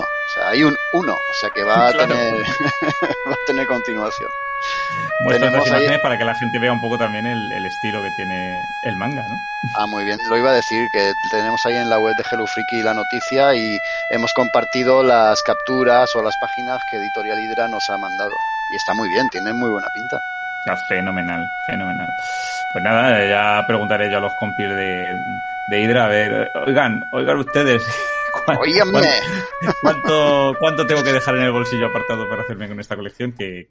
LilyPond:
\new Staff \with { instrumentName = "trumpet" } { \time 4/4 \tempo 4 = 59 d''4 cis''8 d''16 e''16 cis''4 b'4 | cis''4 dis''4 gis''2~ | gis''2 a''4. g''8 | fis''4 e''2 d''4 |
g''2 a''4 fis''4~ | fis''1~ | fis''2. d''4 | b'4 cis''4 d''4 b'4 | }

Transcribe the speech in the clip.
O sea, hay un 1, o sea que va a claro. tener va a tener continuación. Muestra otras imágenes ahí... para que la gente vea un poco también el, el, estilo que tiene el manga, ¿no? Ah, muy bien. Lo iba a decir, que tenemos ahí en la web de Hello Freaky la noticia y hemos compartido las capturas o las páginas que Editorial Hydra nos ha mandado. Y está muy bien, tiene muy buena pinta. Ya, fenomenal, fenomenal. Pues nada, ya preguntaré yo a los compis de, de Hydra, a ver, oigan, oigan ustedes, ¿cuánto, cuánto, cuánto, tengo que dejar en el bolsillo apartado para hacerme con esta colección que,